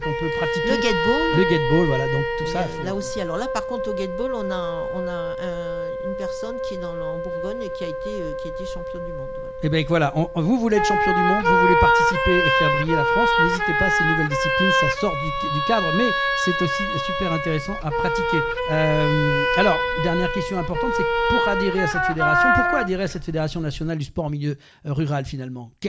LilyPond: \new Staff \with { instrumentName = "oboe" } { \time 4/4 \tempo 4 = 84 ais'1 | c''1~ | c''1~ | c''2. gis'4 |
ais'4 c''4 ais'4 gis'4 | c''4 cis''2.~ | cis''4 ais'4 b'2~ | b'4 ais'4. gis'16 fis'16 f'4 | }